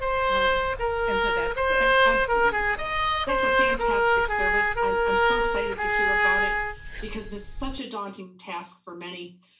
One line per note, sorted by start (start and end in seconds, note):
0.00 0.75 C5
0.79 1.54 A#4
1.55 2.28 C5
2.28 2.52 A#4
2.52 2.77 G#4
2.77 3.27 D#5
3.27 3.77 C5
3.79 4.28 A#4
4.28 4.75 G#4
4.75 5.75 A#4
5.77 6.77 G#4